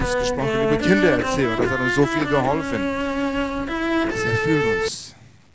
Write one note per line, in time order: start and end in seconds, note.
0.00 0.39 B3
0.40 0.80 A3
0.80 1.20 D4
1.22 1.41 C4
1.41 1.61 E4
1.65 2.02 F4
2.02 2.23 E4
2.23 2.44 D4
2.47 3.67 C#4
3.67 4.08 E4
4.10 4.88 A4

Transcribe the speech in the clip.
uns gesprochen über Kindererziehung, das hat uns so viel geholfen. Es erfüllt uns.